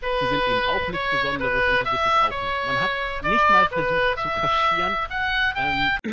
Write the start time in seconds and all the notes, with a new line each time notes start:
0.02 B4
0.92 C#5
1.39 B4
1.85 E5
2.30 C#5
3.23 D5
3.71 B4
4.16 E5
5.10 F#5
5.54 G5